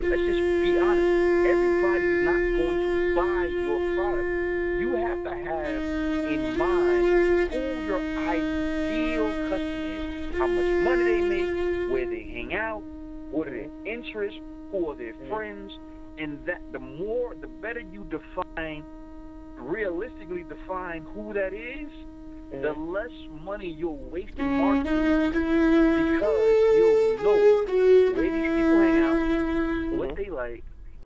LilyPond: \new Staff \with { instrumentName = "viola" } { \time 4/4 \tempo 4 = 64 f'1~ | f'2 dis'4 f'4 | dis'2. f'4~ | f'4 dis'2.~ |
dis'1~ | dis'1~ | dis'2 cis'8 dis'8 e'4 | a'4 gis'8 fis'8 e'2 | }